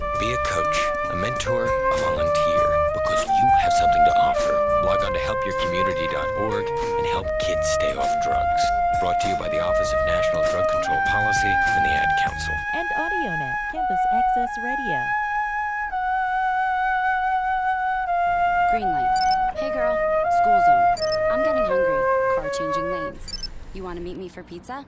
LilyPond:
\new Staff \with { instrumentName = "flute" } { \time 4/4 \tempo 4 = 83 d''2 c''4 d''4 | dis''8 g''8 f''4 d''4 c''4~ | c''4 ais'4 dis''4 f''4~ | f''4 dis''2 g''4~ |
g''4 gis''2 fis''4 | gis''2 fis''2~ | fis''4 f''4 fis''4 dis''4 | f''4 dis''4 c''4 cis''4 | }